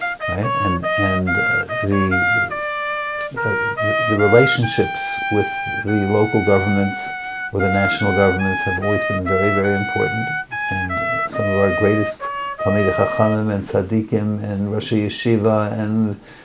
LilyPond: \new Staff \with { instrumentName = "trumpet" } { \time 4/4 \tempo 4 = 143 f''8 dis''8 cis''4 dis''4 f''4 | dis''8 cis''8 f''4 d''2 | ais'4 dis''4 f''4 g''4~ | g''2 fis''2~ |
fis''2 f''4 fis''4 | gis''4 dis''4 e''4 fis''4~ | fis''4 gis''4 e''4 dis''4~ | dis''4 cis''4 dis''2 | }